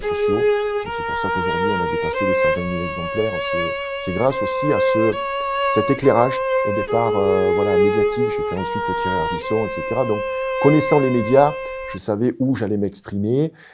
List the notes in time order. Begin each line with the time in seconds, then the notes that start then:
0.02 G#4
0.85 A#4
2.13 C5
2.55 C#5
4.30 C5
5.12 C#5
6.02 C5
6.86 G#4
8.56 A#4
9.41 C5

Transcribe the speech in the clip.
sociaux. C'est pour ça qu'aujourd'hui, on a dépassé les 120 000 exemplaires. C'est grâce aussi à ce, cet éclairage au départ euh, voilà médiatique. J'ai fait ensuite Thierry Ardisson, etc. Donc connaissant les médias, je savais où j'allais m'exprimer